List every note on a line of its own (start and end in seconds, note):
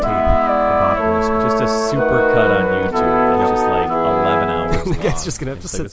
0.00 0.97 G#3
0.00 0.97 B3
0.00 1.95 E4
0.00 0.48 E5
0.48 0.95 D5
0.95 1.94 A3
0.95 2.44 A3
0.95 1.92 C#5
1.94 2.92 D#3
1.94 2.92 F#4
1.94 2.91 B4
2.44 2.89 F#3
2.89 3.86 B2
2.89 4.83 B3
2.89 3.37 E4
2.89 3.87 A4
3.37 3.86 D#4
3.86 4.83 E3
3.86 4.85 E4
3.86 4.87 G#4